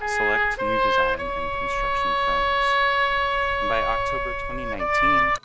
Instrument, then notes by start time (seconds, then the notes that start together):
oboe
0.00 G#4
0.58 C5
1.17 C#5
4.78 D5